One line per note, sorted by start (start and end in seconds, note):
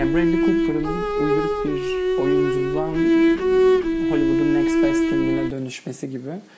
0.00 0.84 E4
0.84 1.67 G#4
1.67 2.94 F#4
2.94 3.36 E4
3.38 3.81 F#4
3.83 5.50 E4